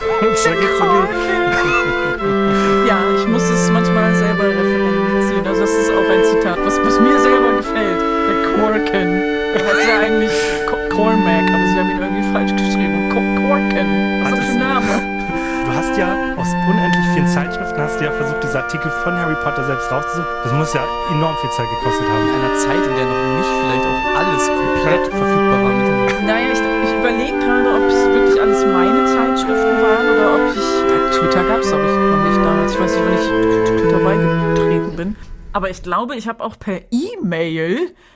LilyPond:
<<
  \new Staff \with { instrumentName = "oboe" } { \time 4/4 \tempo 4 = 55 e''4 f''4 e''4 d''4~ | d''4 c''4 d''4 e''4 | fis''2 a''4 g''4~ | g''2. a''4 |
f''2. ais''4~ | ais''4 a''2 g''4~ | g''4. f''8 e''4 f''4 | e''4 d''4 c''4 b'4 | }
  \new Staff \with { instrumentName = "viola" } { \time 4/4 c''4. b'8 c''2 | b'4 a'4 g'4 a'4~ | a'2. b'4~ | b'2 c''2~ |
c''4 d''2. | dis''2 d''8 c''8 d''8 b'8 | c''4 g'2 a'4 | g'8 c''4 b'4 a'4 gis'8 | }
  \new Staff \with { instrumentName = "clarinet" } { \time 4/4 a'8 g'8 f'4 g'4 a'4 | g'4 e'4 d'4 e'4 | d'1~ | d'2 e'4 f'4~ |
f'1 | g'2 fis'4 g'4 | e'4 d'4 c'4. d'8 | e'8 g'4 f'8 e'2 | }
  \new Staff \with { instrumentName = "cello" } { \time 4/4 a2 g4 f4 | g4 a4 b4 cis'4 | d'2 fis4 g4~ | g2 c'4 f4 |
a4 ais2. | dis'8 d'8 c'4 d'4 g4 | a4 b4 c'4 a8 b8 | c'4 g4 a8 a,8 e4 | }
>>